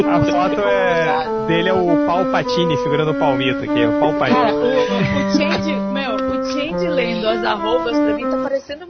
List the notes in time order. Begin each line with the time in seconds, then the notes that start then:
0.00 D4
0.61 B3
1.23 A3
1.85 D4
2.13 C4
2.42 B3
3.03 C#4
3.66 D4
4.24 D3
4.87 G3
6.04 C4
6.70 F3
7.24 F4
7.57 E4
7.89 D4
8.20 C4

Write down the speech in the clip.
A foto é dele é o pau patini segurando o palmito aqui, é o pau palmito. Cara, o, o Change, meu, o Change lendo as arrobas pra mim tá parecendo o